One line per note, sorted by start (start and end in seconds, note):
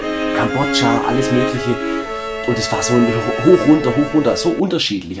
0.00 0.52 C4
0.00 0.48 D#4
0.00 2.07 G#4
0.00 0.47 D#5
0.47 0.99 C#4
0.47 1.03 C#4
0.47 0.99 F5
1.01 1.55 C4
1.01 1.53 D#4
1.01 1.54 D#5
1.54 1.79 C#4
1.54 2.05 C#4
1.54 4.60 E5
1.79 2.04 E4
2.04 4.60 A3
2.04 4.60 A4
2.04 4.60 C#5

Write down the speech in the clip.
Kambodscha, alles Mögliche. Und es war so ein hoch runter, hoch runter, so unterschiedlich.